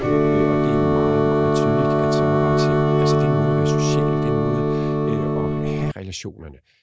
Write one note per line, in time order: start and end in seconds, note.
0.00 5.92 D3
0.00 5.92 A3
0.00 5.92 F#4
0.00 5.92 D5